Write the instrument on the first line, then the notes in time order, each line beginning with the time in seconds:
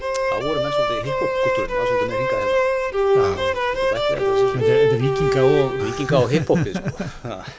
violin
0.00 C5
0.41 D5
1.05 C5
1.68 B4
2.09 C5
2.92 G4
3.36 C5
3.54 B4
3.75 C5
3.95 D5
4.18 G4
4.59 A4
5.00 G4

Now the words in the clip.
þá voru menn svolítið í hip-hop kultúrin og er svolítið með hringað hérna. Getur bættið þetta, þetta er, er vikinga og... vikinga og hip-hopið sko.